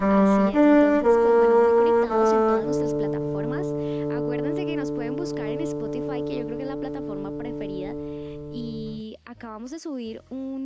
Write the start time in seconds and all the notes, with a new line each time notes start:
0.00 G3
0.52 D4
1.03 A#3
2.09 A3
2.59 D3